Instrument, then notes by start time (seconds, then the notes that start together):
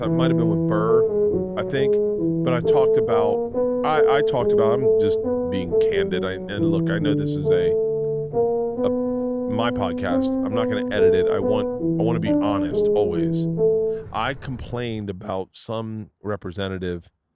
tuba
0.01 E3
0.86 A3
1.08 G#3
1.32 F#3
1.75 G#3
2.18 E3
2.63 A3
3.07 A#3
3.54 B3
3.93 A3
4.40 G#3
4.80 A3
5.23 B3
5.70 A3
5.91 G3
6.10 F#3
6.57 E3
6.99 D3
7.43 A3
8.33 A#3
8.76 B3
10.08 C4
10.50 B3
10.96 A3
11.41 B3
11.79 E3
12.25 D4
12.71 G#3
13.12 E3
13.56 A3